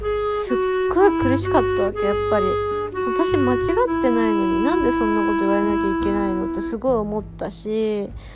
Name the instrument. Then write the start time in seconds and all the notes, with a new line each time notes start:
clarinet
0.00 G#4
0.46 F#4
0.95 E4
1.41 F#4
1.92 G#4
2.92 F#4
3.84 E4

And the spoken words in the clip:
すっごい苦しかったわけやっぱり。私間違ってないのになんでそんなこと言われなきゃいけないのってすごい思ったし